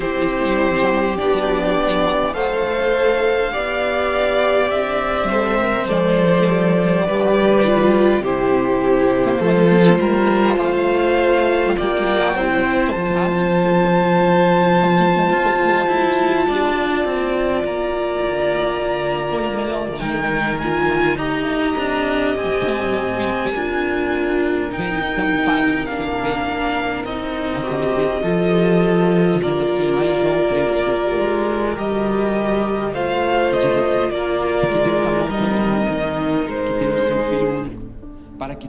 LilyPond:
<<
  \new Staff \with { instrumentName = "violin" } { \time 4/4 \tempo 4 = 51 c''4 d''4 f''2 | e''4 d''2 c''4~ | c''4 f''4 g''4 a''4~ | a''2. ais''4~ |
ais''4 g''8 gis''8 ais''4 gis''4~ | gis''4 g''4 f''4 dis''4~ | dis''4 d''2 dis''4 | f''8 dis''8 d''4 dis''4 c''4 | }
  \new Staff \with { instrumentName = "violin" } { \time 4/4 g'2 c''4 d''4~ | d''8 c''4. b'4 g'4 | a'8 ais'8 c''4 d''8 c''4.~ | c''2 d''2~ |
d''4 ais'4 dis''2 | ais'1 | a'4 ais'2. | c''4 ais'2~ ais'8 gis'8 | }
  \new Staff \with { instrumentName = "viola" } { \time 4/4 e'4 d'4 a'4 g'4~ | g'8 a'16 ais'16 a'4 g'8 f'8 e'4 | f'2~ f'8 e'8 f'4~ | f'1~ |
f'4 dis'8 f'8 g'2 | f'4 dis'4 d'4 dis'8 g'8 | f'2. g'4 | f'2 dis'2 | }
  \new Staff \with { instrumentName = "cello" } { \time 4/4 c'4 b4 a4 b4 | c'4 f4 g4 c4 | f8 g8 a4 ais8 c'8 f4~ | f4 f'8 e'8 d'8 c'8 ais4~ |
ais4 dis4 dis'8 d'8 c'4 | d'4 dis'4 ais4 c'4 | f4 ais4. gis8 g4 | a4 ais8 gis8 g8 dis8 gis4 | }
>>